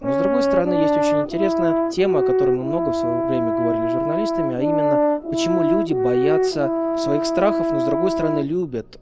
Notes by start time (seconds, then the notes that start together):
0.01 C#4
0.63 D4
1.30 E4
1.97 F#4
2.60 E4
4.56 D4
5.23 E4
5.88 F#4
6.51 E4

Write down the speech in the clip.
Но с другой стороны, есть очень интересная тема, о которой мы много в свое время говорили с журналистами, а именно, почему люди боятся своих страхов, но с другой стороны любят